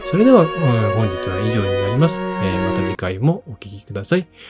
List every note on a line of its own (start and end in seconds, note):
0.00 0.98 A#3
0.00 2.49 F#4
0.00 1.48 C#5
0.00 0.98 C#5
0.98 1.98 B3
0.98 1.98 D#5
1.48 1.98 B4
1.98 2.95 F#3
1.98 2.95 A#4
1.98 2.95 C#5
2.49 2.95 E4